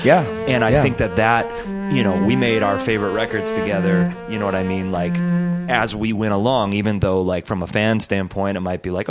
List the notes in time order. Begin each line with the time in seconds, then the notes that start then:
0.00 A3
0.83 A#3
1.64 G3
2.47 C4
2.90 A#3
3.29 A3
3.70 F3
4.12 A#3
4.96 F3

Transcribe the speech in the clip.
Yeah. And I Yeah. think that that, you know, we made our favorite records together, you know what I mean? Like as we went along, even though like from a fan standpoint, it might be like,